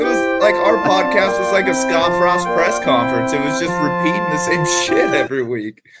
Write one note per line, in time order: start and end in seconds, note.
0.00 0.43 E4
0.00 0.40 G4
0.00 0.80 C5
0.00 0.41 G5
0.40 1.62 F4
0.40 0.62 F4
0.40 1.22 A5
0.62 0.82 E4
0.80 1.02 D4
0.80 1.61 D5
1.02 1.22 C4
1.23 1.62 A#3
1.23 2.02 G5
1.62 2.02 C4
1.62 2.01 E4
1.62 2.44 C5
2.01 2.45 F3
2.01 2.82 F4
2.01 2.43 A5
2.44 2.84 A#3
2.44 2.84 D5
2.44 3.66 G5
2.83 3.64 C4
2.83 3.64 E4
2.83 5.07 C5
3.64 4.45 F3
3.64 4.87 F4
3.64 4.86 A5
4.46 4.86 F4
4.86 5.27 E4
4.86 5.27 G4
4.86 5.27 G5
5.08 5.27 D5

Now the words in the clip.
It was like our podcast was like a Scott Frost press conference. It was just repeating the same shit every week.